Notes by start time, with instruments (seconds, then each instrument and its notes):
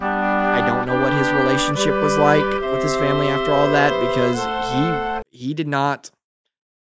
0.00 bassoon G3, clarinet B3, oboe D4, flute G4
0.86 bassoon B3, clarinet D4, oboe G4, flute D5
1.73 bassoon G3, clarinet G4, oboe B4
2.61 bassoon C4, oboe C5, flute E5
3.50 bassoon B3
4.32 bassoon A3, clarinet A4, flute F#5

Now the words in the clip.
I don't know what his relationship was like with his family after all that because he he did not